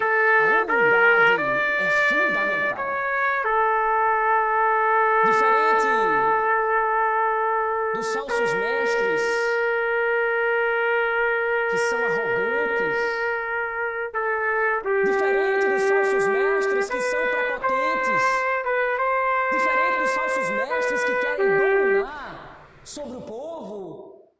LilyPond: \new Staff \with { instrumentName = "trumpet" } { \time 4/4 \tempo 4 = 87 a'4 ais'4 d''2 | cis''4 a'2.~ | a'1 | ais'1~ |
ais'1~ | ais'8 a'4 g'2~ g'8~ | g'8 b'4 c''4. b'8 c''8~ | c''2 b'4 g'4 | }